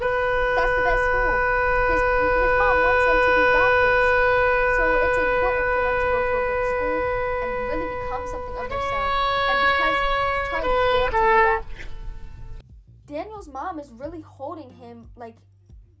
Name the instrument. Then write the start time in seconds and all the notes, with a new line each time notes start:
oboe
0.00 B4
8.70 C#5
10.62 B4
11.12 A4